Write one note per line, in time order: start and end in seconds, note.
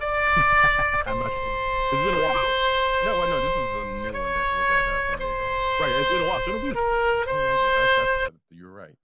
0.00 1.03 D5
1.06 4.13 C5
4.13 5.16 C#5
5.19 6.74 C5
6.74 7.26 A#4
7.26 8.29 C5